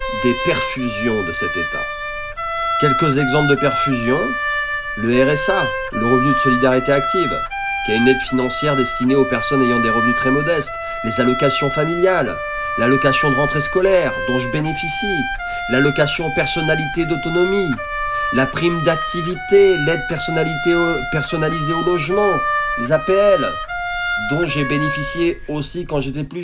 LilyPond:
\new Staff \with { instrumentName = "oboe" } { \time 4/4 \tempo 4 = 76 c''4 d''2 e''4 | f''8 e''8 d''4. c''4 d''8~ | d''8 e''4 g''4 e''4 d''8~ | d''4. e''2 d''8~ |
d''4. c''4 g''4 f''8~ | f''8 g''4 f''4 d''4 dis''8~ | dis''8 fis''4 f''4. dis''4 | d''4 dis''4 f''4 cis''4 | }